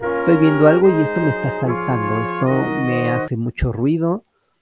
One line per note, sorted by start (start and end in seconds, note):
0.00 0.82 A#3
0.00 0.83 C#4
0.00 0.41 F4
0.00 0.83 A#4
0.41 0.81 G4
0.81 1.19 G#3
0.81 1.65 D#4
0.81 2.45 G#4
0.81 1.65 C5
1.19 1.60 F#3
1.64 2.46 F3
1.64 2.48 F4
1.64 2.45 C#5
2.45 3.28 D#3
2.45 3.28 F#4
2.45 2.86 A#4
2.45 3.27 D#5
2.88 3.28 C5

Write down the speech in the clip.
estoy viendo algo y esto me está saltando, esto me hace mucho ruido.